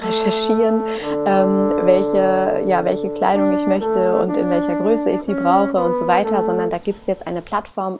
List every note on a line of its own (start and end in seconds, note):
0.00 0.98 A3
1.00 3.32 D3
3.32 3.79 D4
3.79 4.25 A3
4.25 5.23 D4
5.26 5.74 C#4
5.74 6.21 B3
6.21 6.70 A3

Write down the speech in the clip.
recherchieren, ähm, welche, ja, welche Kleidung ich möchte und in welcher Größe ich sie brauche und so weiter, sondern da gibt's jetzt eine Plattform